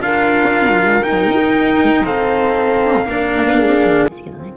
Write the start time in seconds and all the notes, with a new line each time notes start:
0.00 D4 F4 A#4 F5
1.02 D#4 G5
2.04 C4 A4 F5
3.05 A#3 D4 A#4
3.58 G#4